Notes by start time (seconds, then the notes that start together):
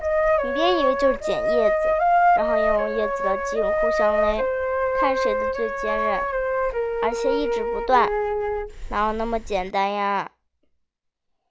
0.00 D#5
0.38 C#5
1.20 D#5
1.99 F5
2.37 D#5
2.77 C#5
3.55 D#5
4.37 C5
5.53 C#5
6.32 C5
6.72 A#4
7.90 G#4